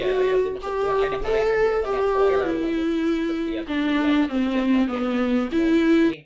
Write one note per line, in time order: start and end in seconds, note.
0.00 0.58 F#4
0.62 1.23 G4
1.24 1.85 A4
1.85 2.44 G4
2.44 3.66 E4
3.67 4.29 D4
4.29 4.87 C4
4.87 5.49 B3
5.51 6.13 E4